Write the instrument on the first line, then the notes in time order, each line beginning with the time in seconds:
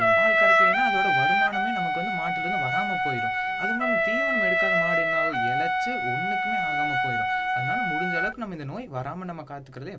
trumpet
0.00 E5
0.73 G5
1.52 F#5
3.79 E5
5.32 F#5